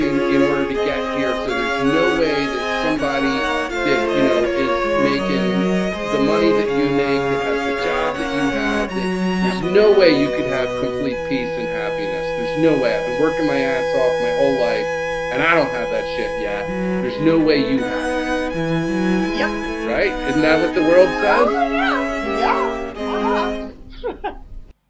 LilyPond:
<<
  \new Staff \with { instrumentName = "violin" } { \time 4/4 \tempo 4 = 81 cis''4 dis''4 f''8 fis''8 gis''4 | fis''4 f''8 dis''8 cis''4 dis''4~ | dis''4 f''2 fis''4 | ais''4 dis''2 gis''4~ |
gis''1~ | gis''1 | fis''4 gis''2 fis''4 | gis''4 e''2 dis''4 | }
  \new Staff \with { instrumentName = "violin" } { \time 4/4 gis'2 cis''4 dis''4 | cis''4 c''4 cis''2 | c''4 cis''2.~ | cis''4 b'2.~ |
b'1~ | b'1~ | b'2.~ b'8 a'8 | gis'2 g'4 gis'4 | }
  \new Staff \with { instrumentName = "viola" } { \time 4/4 f'4 gis'2. | cis'8 dis'8 f'2 ais'4 | gis'2. cis'4 | fis'2. e'4~ |
e'1~ | e'1 | dis'4 e'2 dis'4~ | dis'4 cis'4 ais4 c'4 | }
  \new Staff \with { instrumentName = "cello" } { \time 4/4 cis'4 c'4 cis'4. c'8 | ais4 a4 ais8 gis8 fis4 | gis4 cis4 cis'8 b8 ais8 gis8 | fis4 b4 b,4 e4~ |
e1~ | e2~ e8 fis8 gis8 a8 | b4 e8 fis8 gis8 a8 b4 | c'4 cis'2 gis4 | }
>>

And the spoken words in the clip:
in, in order to get here so there's no way that somebody that you know is making the money that you make, that has the job that you have, that there's no way you could have complete peace and happiness. There's no way. I've been working my ass off my whole life and I don't have that shit yet. There's no way you have it. Yep. Right? Isn't that what the world says? Oh yeah. Yeah. Uh-huh.